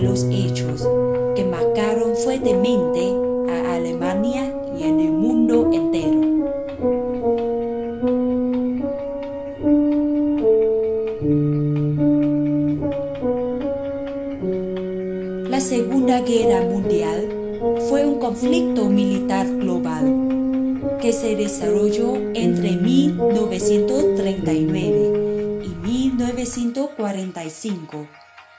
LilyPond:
\new Staff \with { instrumentName = "tuba" } { \time 4/4 \tempo 4 = 75 b,4 b4 ais4 b4~ | b4 cis'4 dis'4 e'8 dis'8 | cis'8 b8 ais4 b4 cis'4 | d'4 a4 d4 d'4 |
cis'8 b8 cis'4 fis2 | b8 ais8 gis4 ais4 b4~ | b4 c'4 cis'4 gis4 | f4 ais8 gis8 g8 dis8 gis4 | }